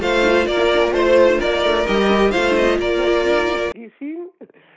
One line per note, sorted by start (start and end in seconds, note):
0.00 0.47 A3
0.00 1.86 F4
0.00 0.47 C5
0.00 0.46 F5
0.46 0.91 A#3
0.46 0.93 A#4
0.46 0.93 D5
0.91 1.38 A3
0.91 1.38 C5
0.91 1.40 C5
1.38 1.62 A#3
1.38 2.31 A#4
1.38 1.86 D5
1.62 1.85 A3
1.86 2.34 G3
1.86 2.32 G4
1.86 2.31 D#5
2.31 2.78 A3
2.31 3.71 F4
2.31 2.77 C5
2.31 2.54 F5
2.55 2.79 D#5
2.78 3.71 A#3
2.78 3.72 A#4
2.78 3.72 D5